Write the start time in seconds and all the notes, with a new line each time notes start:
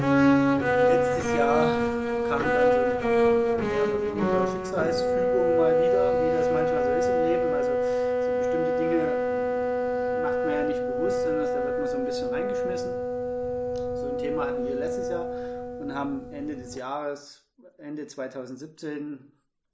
0.00 C#4
0.61 B3
1.21 A#3
2.42 B3
2.99 A#3
3.60 G#3
4.19 F#3
4.81 B3